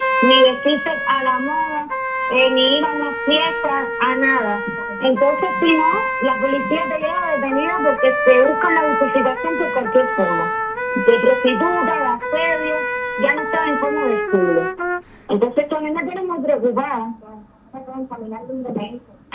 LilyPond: \new Staff \with { instrumentName = "trumpet" } { \time 4/4 \tempo 4 = 128 c''4 cis''2. | c''4 ais'2.~ | ais'2. c''4~ | c''2. cis''4 |
a'4 d''4 a'2 | b'4 a'2 b'4~ | b'8 a'4. b'2~ | b'8 a'4 gis'4 fis'4 f'8 | }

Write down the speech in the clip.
ni vestirse a la moda, eh, ni ir a una fiesta, a nada. Entonces, si no, la policía te lleva detenido porque te buscan la justificación por cualquier forma. De prostituta, de asedio, ya no saben cómo vestirlo. Entonces también me tienen muy preocupada.